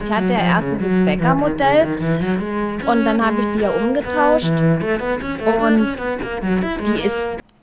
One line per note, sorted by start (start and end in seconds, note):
0.00 0.16 G#3
0.16 0.36 F#3
0.39 0.59 F3
0.59 0.79 C#3
0.79 1.19 F#3
1.19 1.39 E3
1.40 1.60 D#3
1.60 1.80 C#3
1.83 2.00 D#3
2.00 2.20 E3
2.20 2.39 F#3
2.39 2.79 G#3
2.81 3.19 C#4
3.19 3.59 G#3
3.60 4.00 A#3
4.04 4.42 B3
4.42 4.81 E3
4.81 4.99 A3
4.99 5.19 B3
5.21 5.39 C#4
5.39 5.59 A3
5.59 5.78 D4
5.78 5.98 C#4
5.98 6.18 B3
6.22 6.42 A#3
6.42 6.62 F#3
6.62 6.79 E4
6.79 6.98 G#3
6.98 7.38 A#3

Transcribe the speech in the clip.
Ich hatte ja erst dieses Bäcker-Modell und dann habe ich die ja umgetauscht und die ist